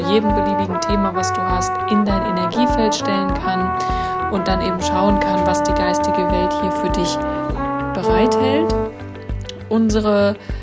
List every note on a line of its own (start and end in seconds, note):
0.00 0.21 C#4
0.21 0.67 D4
0.72 1.14 E4
1.14 2.05 F#4
2.08 2.54 E4
2.55 2.98 D4
2.98 3.42 C#4
3.42 4.33 F#4
4.36 4.79 E4
4.79 7.54 D4
7.56 8.00 C#4
8.00 8.92 A3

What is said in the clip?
jedem beliebigen Thema, was du hast, in dein Energiefeld stellen kann und dann eben schauen kann, was die geistige Welt hier für dich bereithält. Unsere